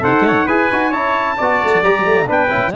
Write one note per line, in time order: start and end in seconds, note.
0.00 0.47 D#4
0.00 0.45 A4
0.00 0.26 C5
0.00 0.48 F#5
0.26 0.46 C#5
0.46 0.70 E4
0.46 0.70 G#4
0.46 0.89 B4
0.46 0.93 G#5
0.71 0.91 D#4
0.71 0.92 F#4
0.89 1.37 C#4
0.89 1.37 E4
0.89 1.34 C#5
0.89 1.83 A5
1.37 1.62 B3
1.37 1.83 F#4
1.37 2.27 D5
1.63 1.82 A3
1.82 2.05 G3
1.82 2.26 G4
1.82 2.29 A#5
2.05 2.27 A3
2.26 2.50 B3
2.26 2.48 D4
2.26 2.70 B4
2.26 2.70 G5
2.49 2.70 C#4
2.49 2.70 E4